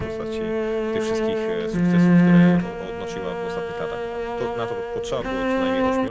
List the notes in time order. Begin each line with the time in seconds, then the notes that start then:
0.00 A3
1.73 F3
2.60 A#3
5.23 C4